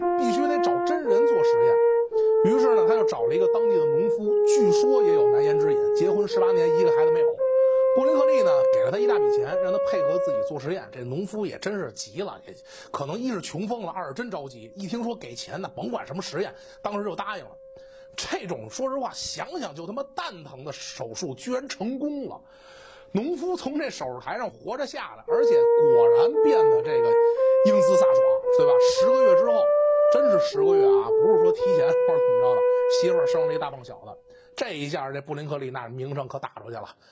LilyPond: \new Staff \with { instrumentName = "horn" } { \time 4/4 \tempo 4 = 57 f'4 ais'4 a'4 ais'4 | gis'2 ais'4 c''4~ | c''8 gis'8 cis''4 c''2~ | c''1~ |
c''1~ | c''1 | ais'4 a'8 ais'8 c''4 b'8 c''8 | d''4 g'8 a'8 b'2 | }